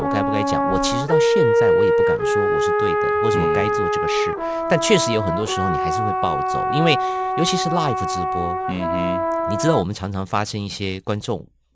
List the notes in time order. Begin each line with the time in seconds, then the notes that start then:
0.00 C#4
1.08 A#4
2.18 G#4
4.36 E4
5.46 F#4
8.75 E4